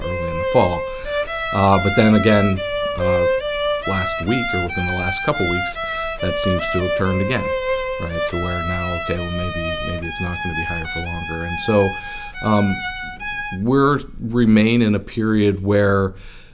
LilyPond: \new Staff \with { instrumentName = "violin" } { \time 4/4 \tempo 4 = 141 c''2~ c''8 d''8 e''4 | f''4 e''4 d''4 c''4 | d''4 e''4 f''4 g''4~ | g''8 f''4 e''4 d''4 e''8 |
d''8 c''2~ c''8 d''8 e''8~ | e''4. dis''2 gis''8~ | gis''4. fis''8 gis''2~ | gis''4 fis''2 gis''4 | }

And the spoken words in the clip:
early in the fall. Uh, but then again, uh, last week or within the last couple weeks, that seems to have turned again, right? To where now, okay, well maybe maybe it's not going to be higher for longer, and so um, we're remain in a period where